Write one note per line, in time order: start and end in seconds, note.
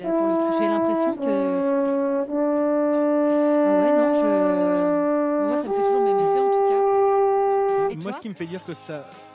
0.03 1.16 E4
1.16 2.27 C#4
2.27 5.66 D4
5.66 7.92 G4